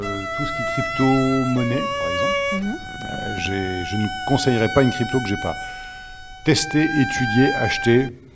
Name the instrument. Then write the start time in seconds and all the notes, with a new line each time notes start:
violin
0.02 E5
1.57 C#5
2.61 F#5
6.55 G5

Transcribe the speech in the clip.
tout ce qui est crypto-monnaie, par exemple, mhm. je ne conseillerais pas une crypto que je n'ai pas testé, étudié, acheté,